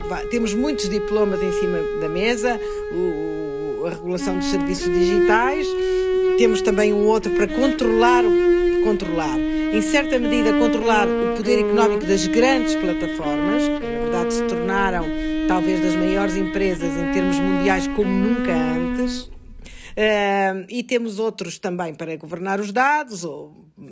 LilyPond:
\new Staff \with { instrumentName = "viola" } { \time 4/4 \tempo 4 = 100 gis'1~ | gis'2. cis'4 | f'4 fis'2. | f'8 dis'8 f'2 dis'4~ |
dis'4 d'4 ais4 gis4 | dis'2 d'4 ais4~ | ais4 dis'2. | cis'2 b2 | }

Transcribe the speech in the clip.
de. Temos muitos diplomas em cima da mesa, o, a regulação dos serviços digitais, temos também um outro para controlar o controlar, em certa medida, controlar o poder económico das grandes plataformas, que na verdade se tornaram talvez das maiores empresas em termos mundiais como nunca antes. Uh, e temos outros também para governar os dados ou,